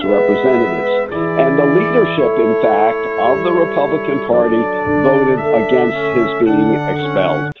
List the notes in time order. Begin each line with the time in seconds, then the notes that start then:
0.00 G#3 B3 B4 E5
1.09 E3 E4 G#4 D5
2.17 A3 A4 C#5
3.23 G3
4.32 F#3 D4 D5
4.86 D3
5.37 A3 E5
5.92 C#4
6.44 D3 D4 F#5
6.98 C#4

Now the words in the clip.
of Representatives. And the leadership, in fact, of the Republican Party voted against his being expelled.